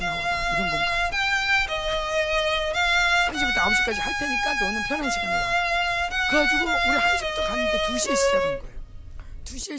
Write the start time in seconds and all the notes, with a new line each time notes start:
0.00 F5
1.11 G5
1.68 D#5
2.73 F5
3.34 F#5
3.90 G#5
5.02 F5
6.10 F#5
6.66 F5
7.20 D#5
8.05 C#5